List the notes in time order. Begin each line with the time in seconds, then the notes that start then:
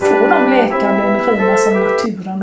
0.00 G3 D4 G4 B4
0.70 C4 E4 E5
1.01 B3
1.38 A3 A4 C5
1.71 G4 B4